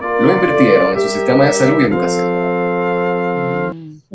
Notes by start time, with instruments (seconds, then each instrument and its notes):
0.00 tuba A#3, trombone F4, horn A#4, trumpet D5
0.46 tuba A3, horn D5
0.92 tuba G3, trombone G4, horn A#4, trumpet E5
1.88 tuba F3, trombone C4, horn A4, trumpet F5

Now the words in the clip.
lo invirtieron en su sistema de salud y educación. Mm.